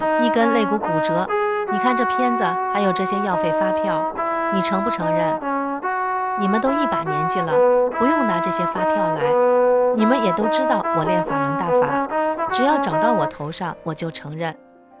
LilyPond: \new Staff \with { instrumentName = "trombone" } { \time 4/4 \tempo 4 = 144 dis'4 cis'4 dis'4 gis'4 | fis'1 | dis'2 e'2 | dis'4 cis'4 fis'2 |
e'4 fis'4 b4 e'4~ | e'4 dis'4 b2 | e'4 dis'4 e'8 dis'8 cis'4 | b8 cis'8 dis'8. e'16 fis'8 cis'8 dis'4 | }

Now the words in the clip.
一根肋骨骨折，你看这片子，还有这些药费发票，你承不承认？你们都一把年纪了，不用拿这些发票来。你们也都知道我练法轮大法，只要找到我头上，我就承认。